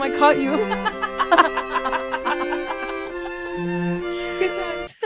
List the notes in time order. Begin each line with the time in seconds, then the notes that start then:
0.00 D4 F4 A4 F5
0.43 G3 G4 B4
0.89 C4 C5 E5
2.22 D4 F4 G5
2.67 E4 G4
3.10 F4 A5
3.56 F3
3.99 A#3 D5 F5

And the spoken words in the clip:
I caught you. Good times.